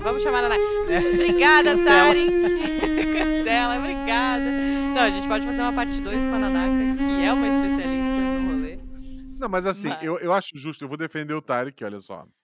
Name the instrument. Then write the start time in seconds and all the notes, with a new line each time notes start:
viola
0.00 G#4
0.87 F4
2.60 D#4
3.47 C#4
6.11 C4
6.97 C#4
7.81 C4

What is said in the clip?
vamos chamar a Naná. É. Obrigada. Tarek. Cancela, obrigada. Não, a gente pode fazer uma parte 2 com a Nanaka, que é uma especialista no rolê. Não, mas assim, Mas- Eu, eu acho justo, eu vou defender o Tarek, olha só.